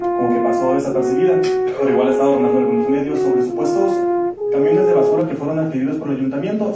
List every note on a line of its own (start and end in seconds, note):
0.00 0.85 F4
0.88 1.75 F#4
1.75 3.05 G#4
3.06 3.47 F#4
3.47 4.34 F4
4.37 5.21 G#4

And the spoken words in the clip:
como que pasó desapercibida, pero igual ha estado rondando en algunos medios sobre supuestos camiones de basura que fueron adquiridos por el ayuntamiento.